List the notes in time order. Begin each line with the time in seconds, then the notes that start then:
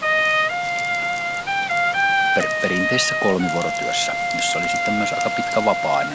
0.01 D#5
0.49 F5
1.46 G5
1.69 F5
1.93 G5
2.39 D#5
3.39 F5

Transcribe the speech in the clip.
per, perinteisessä kolmivuorotyössä, jossa oli sitten myös aika pitkä vapaa-aina